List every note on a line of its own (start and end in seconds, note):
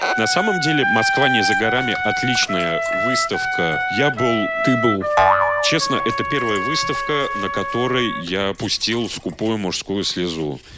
0.00 0.81 F#5
0.81 1.62 G5
1.62 2.45 F#5
2.47 3.31 E5
3.32 4.15 F#5
4.16 4.99 E5
5.01 5.79 D5
5.79 8.29 C#5